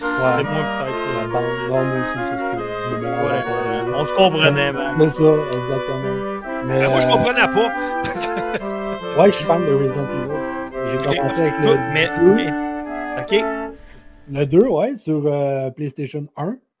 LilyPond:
<<
  \new Staff \with { instrumentName = "flute" } { \time 4/4 \tempo 4 = 140 ais'4 dis''2 cis''4 | dis''4 f''4 dis''4 f''4 | fis''4 d''4 cis''4 b'4 | d''2. e''8 fis''8 |
g''4 e''8 f''8 g''4 f''4 | e''4 d''2. | c''4 e''4 g''2 | fis''2 e''8 d''8 e''4 | }
  \new Staff \with { instrumentName = "oboe" } { \time 4/4 f'4 ais'4 c''4 ais'4 | gis'4. ais'8 c''4 cis''4~ | cis''4 b'4 ais'4 fis'4 | b'2. g'8 a'8 |
b'4 g'2 a'8 b'8 | c''2. b'4 | g'4 c''4 a'2~ | a'2 gis'4 a'4 | }
  \new Staff \with { instrumentName = "clarinet" } { \time 4/4 d'8 c'8 ais4 f'4. fis'8 | f'8 dis'8 f'8 fis'8 gis'2 | fis'2~ fis'8 e'8 d'4 | fis'2 g'4 e'4 |
d'4 c'4 d'8 e'8 f'4 | g'4 a'4 g'4. f'8 | e'4 g'4 e'2 | d'2 b4 cis'4 | }
  \new Staff \with { instrumentName = "bassoon" } { \time 4/4 ais8 a8 g4 a4 ais4 | c'4 cis'4 gis4 cis'8 b8 | ais4 b4 fis4 b,4 | b2 g4 c'4 |
b4 c'4 b4 a4 | g4 f4 g4 g,4 | c4 c'4 cis'2 | d'2. a4 | }
>>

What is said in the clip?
Ouais, c'est moins peut-être. La bande. Non, moi aussi, ça se peut. Je me mélange Whatever, encore. Hein. On se comprenait, Max. C'est ça, exactement. Mais, ben, moi, je ne euh, comprenais pas. ouais, je suis fan de Resident Evil. J'ai commencé avec le. Mais, OK. Le 2, ouais, sur euh, PlayStation 1.